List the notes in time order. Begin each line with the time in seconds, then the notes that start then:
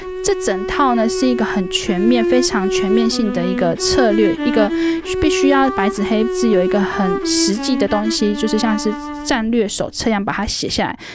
0.00 F#4
1.86 F4
2.50 F#4
3.10 B3
3.78 F#4
4.09 E4
4.37 D4
4.69 E4
5.04 F#4
5.64 G4
5.97 F#4
6.91 G4
7.22 E4
7.55 C#4
7.88 D4
8.03 E4
8.18 D4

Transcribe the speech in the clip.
这整套呢是一个很全面、非常全面性的一个策略，一个必须要白纸黑字有一个很实际的东西，就是像是战略手册一样把它写下来。